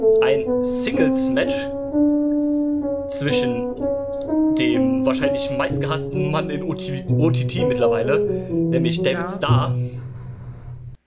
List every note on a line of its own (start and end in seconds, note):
0.00 0.45 A3
0.45 0.93 B3
0.94 1.41 C4
1.45 1.92 C#4
1.92 2.81 D4
2.81 3.28 C#4
3.28 3.75 B3
3.79 4.27 C#4
4.28 4.73 D#4
4.73 5.20 C4
5.21 5.69 C#4
5.70 6.13 C#3
6.13 7.07 F#3
7.08 7.55 B2
7.58 7.80 B3
7.80 8.03 A#3
8.03 8.26 G#3
8.26 8.49 F#3
8.49 8.96 E3
8.96 9.43 F#3
9.48 9.95 B2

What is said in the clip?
ein Singles-Match zwischen dem wahrscheinlich meistgehassten Mann in OT OTT mittlerweile, nämlich David Ja. Starr.